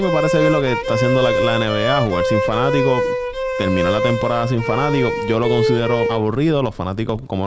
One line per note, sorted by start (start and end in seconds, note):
0.00 0.62 C5
0.63 0.83 A#4
0.83 1.66 C5
1.67 2.09 D5
2.09 2.50 C5
2.50 3.32 B4
3.32 4.56 C5
4.56 5.40 A#4
5.42 5.81 A4
5.81 6.23 A#4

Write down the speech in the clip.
me parece bien lo que está haciendo la, la NBA, jugar sin fanáticos terminó la temporada sin fanáticos. Yo lo considero aburrido. Los fanáticos, como